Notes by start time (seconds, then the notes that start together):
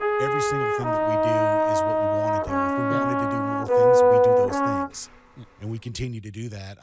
0.00 G#4
0.83 D#4
2.46 C#4
3.66 B3
4.48 C#4